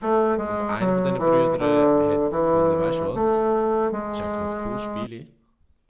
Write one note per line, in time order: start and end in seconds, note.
0.02 0.37 A3
0.37 0.76 G#3
0.79 1.18 F#3
1.18 1.57 E3
1.58 2.30 D3
2.30 3.08 E3
3.14 3.91 A3
3.91 5.06 G#3